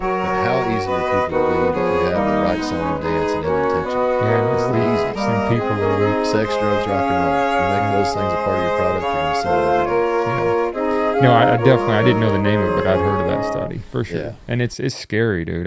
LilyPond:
<<
  \new Staff \with { instrumentName = "flute" } { \time 4/4 \tempo 4 = 140 cis''2 dis''4 b'4 | cis''4 dis''4 b'2 | cis''4 dis''2 e''4 | dis''1 |
f''2. dis''4~ | dis''4 f''2 cis''4~ | cis''4 dis''4 f''4 cis''4~ | cis''4 c''4 cis''4 dis''4 | }
  \new Staff \with { instrumentName = "violin" } { \time 4/4 ais'2 b'4 fis'4 | gis'4 dis'2 gis'4 | fis'2. gis'4 | ais'4 gis'2 c''4 |
cis''2. c''4~ | c''4 cis''4 c''4 ais'4~ | ais'4 gis'2 ais'4~ | ais'4 gis'2. | }
  \new Staff \with { instrumentName = "saxophone" } { \time 4/4 fis'2. b4~ | b4 ais4 b8 cis'8 dis'4 | cis'4 b2. | ais4 c'8 cis'8 dis'4 gis'4~ |
gis'1~ | gis'2 f'2~ | f'4 dis'4 cis'8 dis'8 f'4 | dis'2 cis'2 | }
  \new Staff \with { instrumentName = "bassoon" } { \time 4/4 fis2 b4 dis4 | f4 g4 gis2 | ais4 b4 ais4 gis4 | g4 gis8 ais8 c'4 gis4 |
cis'2 cis4 gis4~ | gis4 cis4 a4 ais4~ | ais4 c'4 cis'8 c'8 ais8 gis8 | fis8 dis8 gis8 fis8 f8 cis8 gis,4 | }
>>